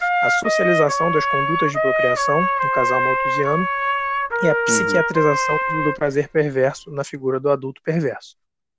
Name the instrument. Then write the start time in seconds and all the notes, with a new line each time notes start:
trumpet
0.00 F5
0.43 D#5
0.87 C#5
1.74 D#5
2.16 C#5
2.59 C5
3.44 C#5
4.30 A#4
5.14 C5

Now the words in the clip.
a socialização das condutas de procriação, no casal malthusiano, e a uhum. psiquiatrização uhum. do prazer perverso na figura do adulto perverso.